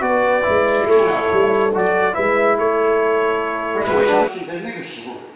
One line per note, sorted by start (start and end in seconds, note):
0.00 0.44 B3
0.00 0.42 F#4
0.00 0.86 B4
0.00 0.88 D5
0.42 0.86 G#3
0.42 1.71 E4
0.86 1.28 A3
0.86 2.14 A4
0.86 1.74 C#5
1.32 1.74 G3
1.74 2.17 F#3
1.74 2.13 F#4
1.74 2.14 D5
2.13 2.57 G#3
2.13 4.06 E4
2.13 2.57 B4
2.13 2.57 E5
2.57 3.86 A3
2.57 3.86 A4
2.57 3.86 C#5
3.86 4.28 G#3
3.86 4.28 B4
4.07 4.28 D4